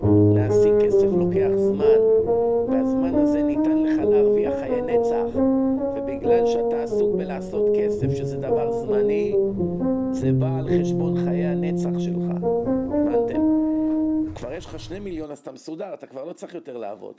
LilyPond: \new Staff \with { instrumentName = "tuba" } { \time 4/4 \tempo 4 = 135 gis,4 gis4 g8 f8 g4 | a4 ais4 c'4 d'4 | dis'4 gis4 cis'8 b8 ais4 | c'4 cis'4 ais4. gis8 |
fis4 gis4 cis4 ais4 | gis4 g8 f8 c'4 c4 | f1 | ais8 c'8 d'8 ais8 dis'2 | }